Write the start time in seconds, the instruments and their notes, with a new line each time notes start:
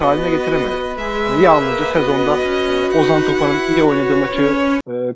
0.00 cello B3, viola F#4, violin B4 D#5
0.96 cello G#3, viola G#4, violin E5
1.47 cello A#3
1.93 cello B3, viola F#4, violin D#5
2.43 cello C#4
2.90 cello D#4, violin F#5
3.40 cello E4
3.84 cello F#4, violin C#5
4.33 cello C#4, viola C#4